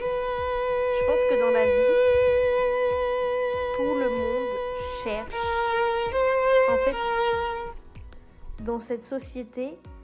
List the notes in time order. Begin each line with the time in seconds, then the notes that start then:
0.00 B4
5.31 A#4
6.11 C5
6.91 A#4